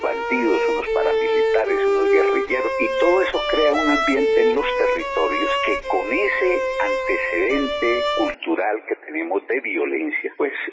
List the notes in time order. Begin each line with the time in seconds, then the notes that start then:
0.00 A#4
0.85 A4
1.64 G4
2.49 C5
3.33 D5
3.73 E5
4.15 A4
4.58 B4
4.98 C#5
5.82 C5
7.49 D5